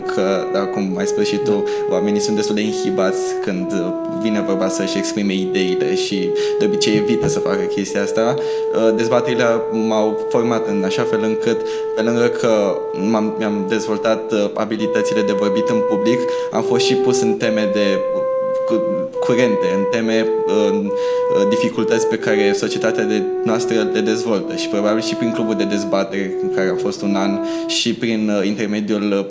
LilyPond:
\new Staff \with { instrumentName = "horn" } { \time 4/4 \tempo 4 = 69 fis'4 gis'2 fis'4 | e'2 fis'4 gis'4~ | gis'4 a'2.~ | a'1~ |
a'4 b'2 g'4 | c''2 b'4 a'4 | b'4 a'8 g'8 fis'2 | e'2 fis'4 e'4 | }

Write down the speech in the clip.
că, da, cum ai spus și tu, da. oamenii sunt destul de inhibați când uh, vine vorba să-și exprime ideile și de obicei evită să facă chestia asta, uh, dezbaterile m-au format în așa fel încât, pe lângă că m-am, mi-am dezvoltat abilitățile de vorbit în public, am fost și pus în teme de curente, în teme, în dificultăți pe care societatea de noastră le dezvoltă și probabil și prin clubul de dezbatere în care a fost un an și prin uh, intermediul